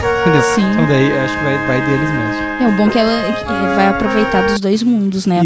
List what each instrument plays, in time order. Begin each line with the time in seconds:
0.00 bassoon A#3, cello A#4, trumpet C#5, clarinet F#5
0.56 bassoon G#3, cello D#4, trumpet C5, clarinet G#5
2.88 cello G#4, clarinet D#5
3.44 bassoon C#4, trumpet C#5, clarinet F5
4.02 bassoon C4, cello A#4, clarinet G5
4.30 bassoon A#3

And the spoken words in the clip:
entendeu? Sim. Então daí acho que vai, vai deles mesmo. É o bom que ela eh, vai aproveitar dos dois mundos, né?